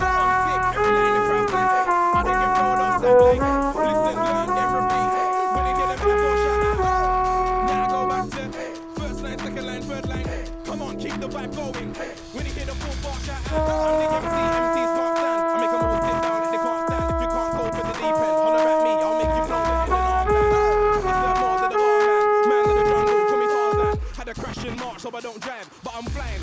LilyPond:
\new Staff \with { instrumentName = "trombone" } { \time 4/4 \tempo 4 = 80 fis'4 gis'4 fis'8 f'8 fis'4 | b8 cis'8 dis'8 e'8 fis'2 | gis'4 fis'2 e'4~ | e'1~ |
e'2 dis'4 e'4~ | e'1 | dis'2 e'8 fis'8 gis'4 | fis'4 gis'2. | }